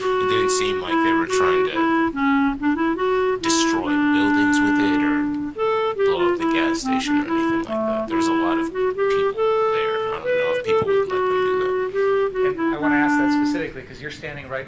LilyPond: \new Staff \with { instrumentName = "clarinet" } { \time 4/4 \tempo 4 = 141 fis'2 e'4 fis'4 | e'4 cis'4 d'8 e'8 fis'4 | e'4 d'2.~ | d'4 a'4 g'8 f'8 e'4 |
c'8 d'8 e'4 a4 e'4~ | e'8 fis'8 g'4 a'2 | b'4 a'8 g'8 fis'2 | g'4 fis'8 e'8 d'2 | }